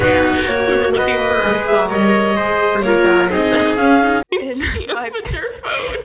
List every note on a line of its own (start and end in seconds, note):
0.00 0.47 B3
0.00 0.44 D#4
0.00 0.95 F#4
0.00 0.47 B4
0.44 0.94 A#3
0.44 1.38 F#4
0.44 0.95 C#5
0.96 1.16 B3
0.96 1.89 B4
0.96 1.66 D#5
1.16 1.39 A#3
1.41 1.89 G#3
1.41 1.88 G#4
1.66 1.89 E5
1.88 2.35 G3
1.88 2.36 A#4
1.88 2.36 C#5
1.88 2.81 D#5
2.35 2.81 G#3
2.35 2.84 G#4
2.35 2.84 C5
2.81 3.28 A#3
2.81 3.30 F4
2.81 3.30 A#4
2.81 3.28 C#5
3.30 3.77 C4
3.30 3.77 D#4
3.30 4.23 G#4
3.30 3.76 D#5
3.76 4.23 C#4
3.76 4.01 C#4
3.76 4.23 F5
4.01 4.23 D#4